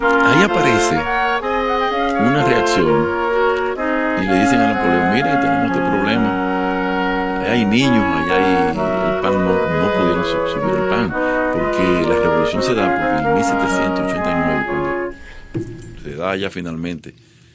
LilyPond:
<<
  \new Staff \with { instrumentName = "flute" } { \time 4/4 \tempo 4 = 127 ais'4 f''4~ f''16 fis''8. gis''8 fis''16 g''16 | f''2 cis''2 | dis''4 f''4 fis''4 f''4 | gis''4 fis''2.~ |
fis''8 gis''4 fis''4 e''4 dis''8~ | dis''4. cis''2 dis''8~ | dis''4. d''4 dis''8 f''4~ | f''4 dis''2 cis''4 | }
  \new Staff \with { instrumentName = "oboe" } { \time 4/4 f'4 c''4 cis''4 dis''4~ | dis''8 cis''8 c''4 ais'2 | gis'1~ | gis'4 ais'2.~ |
ais'8 cis''2 ais'4 b'8~ | b'2~ b'8 ais'4 fis'8~ | fis'8 b'4 ais'4 dis'8 gis'4 | ais'2 gis'2 | }
  \new Staff \with { instrumentName = "clarinet" } { \time 4/4 cis'4 f'4 ais'4 gis'4~ | gis'4 f'2 fis'4 | dis'4 cis'4 gis4 cis'4~ | cis'1~ |
cis'8 e'4 cis'4 fis'4.~ | fis'8 gis'2 fis'4 dis'8~ | dis'8 f'4. gis'8 fis'8 f'8 dis'8 | cis'2 c'4 f'4 | }
  \new Staff \with { instrumentName = "bassoon" } { \time 4/4 ais4 a4 ais4 c'4 | cis'4 a4 ais2 | c'4 cis'4 c'4 cis'4 | f4 fis2.~ |
fis8 cis'4 ais4 fis4 b8 | ais8 gis8 fis8 e4 fis4 b8~ | b8 gis4 ais4 c'8 cis'8 c'8 | ais8 gis8 fis4 gis4 cis4 | }
>>